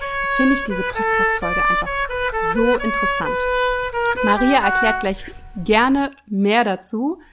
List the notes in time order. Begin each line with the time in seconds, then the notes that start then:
0.00 C#5
0.69 B4
0.94 A4
1.41 D5
1.85 C#5
2.09 B4
2.32 A4
2.54 B4
2.79 C#5
3.23 B4
3.92 A#4
4.16 B4
4.35 G4
4.61 F#4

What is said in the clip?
finde ich diese Podcast-Folge einfach so interessant. Maria erklärt gleich gerne mehr dazu.